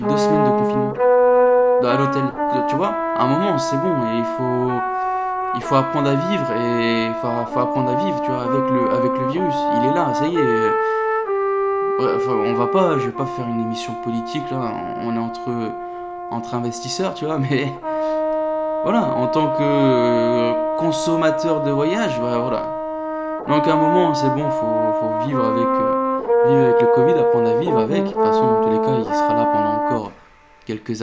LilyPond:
\new Staff \with { instrumentName = "trombone" } { \time 4/4 \tempo 4 = 64 gis4 b4 cis'8 d'8 e'4~ | e'4 fis'4 e'2 | d'4 c'4 d'4 a'4 | g'2 f'2~ |
f'2. dis'4~ | dis'1~ | dis'4 d'4 dis'4 c'4 | ais4. a16 g16 a4 d'4 | }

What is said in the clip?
deux semaines de confinement. À l'hôtel. Tu vois, à un moment, c'est bon. Et il faut, il faut apprendre à vivre. Et il faut, apprendre à vivre, tu vois, avec le, avec le virus. Il est là, ça y est. Bref, on va pas, je vais pas faire une émission politique là. On est entre entre investisseurs, tu vois, mais voilà, en tant que euh, consommateur de voyage, bah, voilà. Donc à un moment, c'est bon, faut, faut vivre avec, euh, vivre avec le Covid, apprendre à vivre avec. De toute façon, dans tous les cas, il sera là pendant encore quelques